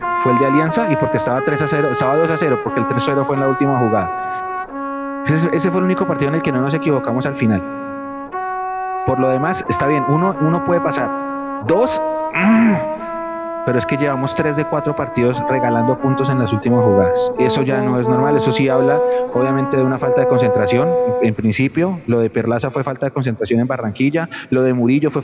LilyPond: \new Staff \with { instrumentName = "trombone" } { \time 4/4 \tempo 4 = 90 f'4 dis'4 gis'2 | cis'4 fis'2 cis'4~ | cis'1~ | cis'8 fis'2 f'4 cis'8~ |
cis'4. dis'4 e'8 dis'8 e'8~ | e'2. d'4 | cis'4 b4 a8 gis8 a4 | b4 cis'4 b2 | }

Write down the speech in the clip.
fue el de Alianza y porque estaba 3 a 0, estaba 2 a 0, porque el 3 a 0 fue en la última jugada. Ese, ese fue el único partido en el que no nos equivocamos al final. Por lo demás, está bien, uno, uno puede pasar. Dos, mm, pero es que llevamos tres de cuatro partidos regalando puntos en las últimas jugadas. Eso ya no es normal, eso sí habla obviamente de una falta de concentración. En principio, lo de Perlaza fue falta de concentración en Barranquilla, lo de Murillo fue